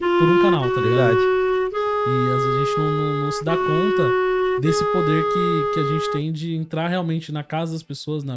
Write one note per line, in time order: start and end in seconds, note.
0.00 0.58 F4
0.59 1.71 F#4
1.71 3.44 G#4
3.46 4.62 F#4
4.62 6.21 G#4